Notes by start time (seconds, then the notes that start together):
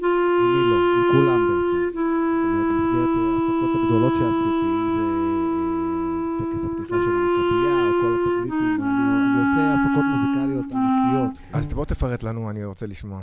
0.00 F4
1.92 E4
6.88 F4
8.47 D#4
8.77 C#4
10.69 C4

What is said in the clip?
עם מי לא? עם כולם בעצם. זאת אומרת, במסגרת אה, ההפקות הגדולות שעשיתי, אם זה אה, טקס הפתיחה של המכבייה, או כל התגליתים, אני, אני עושה הפקות מוזיקליות ענקיות. כאילו. אז בוא תפרט לנו, אני רוצה לשמוע.